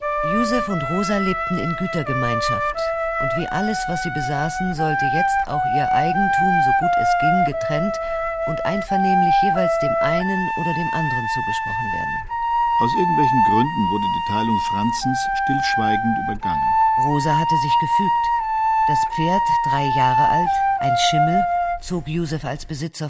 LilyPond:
\new Staff \with { instrumentName = "flute" } { \time 4/4 \tempo 4 = 88 d''4 e''2 d''4 | e''4 fis''2 g''4 | fis''4 g''4 f''4 e''4~ | e''4 g''4 e''4 a''4~ |
a''2 ais''4 a''4 | ais''2 g''2 | a''4 ais''2 a''4 | ais''4 a''4 g''8 f''4. | }